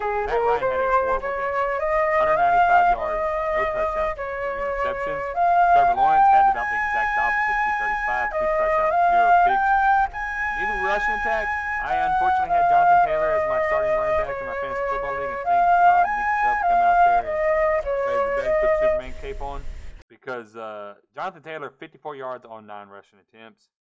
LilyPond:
\new Staff \with { instrumentName = "flute" } { \time 4/4 \tempo 4 = 101 gis'8 ais'8 c''4 cis''4 dis''4 | f''4 dis''2 cis''4~ | cis''4 f''4 g''4 gis''4~ | gis''2 dis''4 f''4 |
g''4 gis''2. | fis''4 f''4 dis''2 | cis''2 f''4 gis''4 | f''4 dis''4 cis''4 dis''4 | }